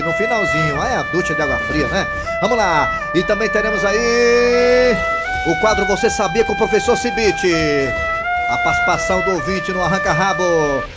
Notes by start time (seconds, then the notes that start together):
0.00 E5
0.74 D5
2.25 E5
2.99 D5
4.51 E5
5.24 F#5
5.97 G5
7.50 E5
8.23 F5
8.96 E5
9.37 D5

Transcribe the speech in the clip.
No finalzinho, aí é a ducha de água fria, né? Vamos lá. E também teremos aí o quadro Você Sabia com o professor Cibite. A participação do ouvinte no Arranca Rabo.